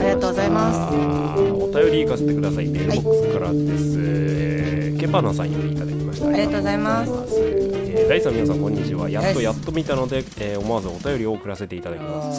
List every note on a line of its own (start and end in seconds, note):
0.00 0.42 B3
0.42 0.86 E3
0.88 1.31 D3
1.34 1.74 G3
1.74 2.17 A3
2.17 3.03 D3
3.03 3.44 A3
3.44 6.16 D3
6.20 6.85 D4
6.85 7.06 C#4
7.06 7.28 B3
7.29 7.50 A3
7.50 7.92 G3
7.92 8.36 A3
8.37 9.24 D3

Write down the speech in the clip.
ありがとうございまお便り行かせてください。メールボックスからです、えーケパナさんよりいただきました。ありがとうございます。ます。えー、第3皆さんこんにちは。やっとやっと見たので、えー思わずお便りを送らせていただきます。